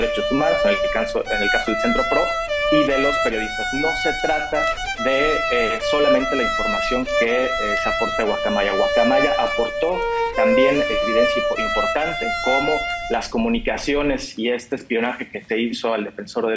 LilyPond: \new Staff \with { instrumentName = "violin" } { \time 4/4 \tempo 4 = 145 d''2. fis''4 | e''2 d''4 e''4 | fis''2. e''8 fis''16 g''16 | e''2 d''4 e''4~ |
e''4 d''8 e''2~ e''8 | d''1 | ais'4 c''4 d''2 | e''4 f''2. | }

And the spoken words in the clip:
derechos humanos, en el, caso, en el caso del Centro PRO, y de los periodistas. No se trata de eh, solamente la información que se aporta de Guacamaya. Guacamaya aportó también evidencia importante, como las comunicaciones y este espionaje que se hizo al defensor de